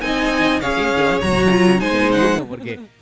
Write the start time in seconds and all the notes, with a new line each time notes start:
0.00 C4 D#4 D#5 G#5
0.60 C#4 G#4 C#5 F5
1.20 F#3 F#4 A#5
1.50 F4
1.77 G#3 D#4 C5 G#5
2.12 F#5